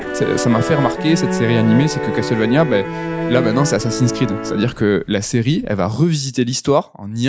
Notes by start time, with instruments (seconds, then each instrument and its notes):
0.00 cello B3 D4, flute F#4, clarinet D5
0.47 cello E4, flute G#4
0.93 cello F#3 F#4, flute A4, clarinet C#5
1.43 cello E3
1.87 cello D3, clarinet B4
2.36 cello B2
2.82 cello E3 E4
3.29 flute G#4
3.54 cello D4
3.76 cello A2 C#4, flute E4, clarinet A4